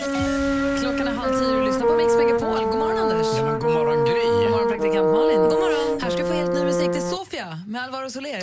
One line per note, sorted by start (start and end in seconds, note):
0.00 1.19 C#4
1.21 1.80 C4
1.80 2.39 A#3
2.39 3.59 A3
3.60 4.77 A#3
4.77 5.97 D#3
6.01 7.17 F3